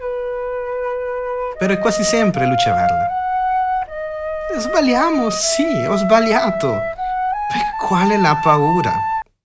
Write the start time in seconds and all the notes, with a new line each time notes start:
0.00 B4
1.54 D#5
2.32 F5
3.08 F#5
3.87 D#5
5.41 E5
6.95 F#5
7.32 G#5
7.71 A5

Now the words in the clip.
Però è quasi sempre luce verde. Sbagliamo? Sì, ho sbagliato. Per quale la paura?